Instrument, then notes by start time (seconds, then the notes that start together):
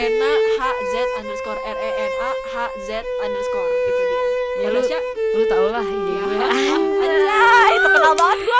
violin
0.00 A4
0.61 B4
1.21 C5
3.02 B4
5.14 A4
5.75 G4